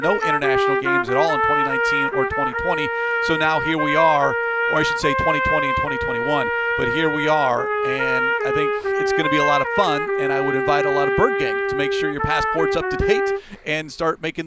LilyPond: \new Staff \with { instrumentName = "trumpet" } { \time 4/4 \tempo 4 = 143 ais'8 a'8 g'4 f'8 g'8 a'4 | ais'4 g'8 a'8 ais'2~ | ais'4 c''4 ais'2 | c''2 ais'2~ |
ais'2 gis'4 ais'4 | gis'4 g'4 c''4 ais'8 gis'8 | g'1~ | g'4 a'4 g'8 fis'8 g'4 | }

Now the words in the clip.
no international games at all in 2019 or 2020. So now here we are, or I should say 2020 and 2021. But here we are, and I think it's going to be a lot of fun. And I would invite a lot of Bird Gang to make sure your passport's up to date and start making